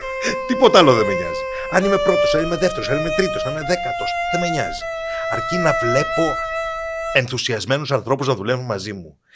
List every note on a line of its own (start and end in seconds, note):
0.01 1.80 C5
1.80 2.39 D5
2.39 3.59 D#5
3.61 4.80 F5
4.80 7.18 E5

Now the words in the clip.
Τίποτα άλλο δεν με νοιάζει. Αν είμαι πρώτος, αν είμαι δεύτερος, αν είμαι τρίτος, αν είμαι δέκατος, δεν με νοιάζει. Αρκεί να βλέπω ενθουσιασμένους ανθρώπους να δουλεύουν μαζί μου.